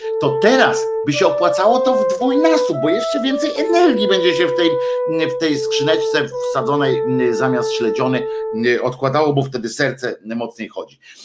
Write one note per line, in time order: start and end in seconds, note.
0.00 1.09 A4
1.13 1.66 D5
1.66 2.17 C5
2.17 2.72 B4
2.72 3.27 E5
3.29 3.55 D5
3.55 3.82 A4
3.82 5.45 B4
5.47 6.29 A4
6.30 6.57 B4
6.57 8.75 A4